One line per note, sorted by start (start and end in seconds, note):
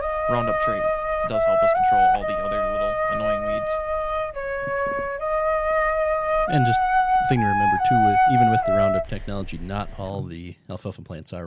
0.00 1.29 D#5
1.31 1.74 E5
1.74 2.17 F#5
2.19 4.33 D#5
4.33 5.19 C#5
5.19 6.47 D#5
6.47 7.33 F#5
7.35 7.78 G#5
7.78 8.62 F#5
8.62 9.05 E5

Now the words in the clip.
Roundup trait does help us control all the other little annoying weeds. And just thing to remember too, even with the Roundup technology, not all the alfalfa plants are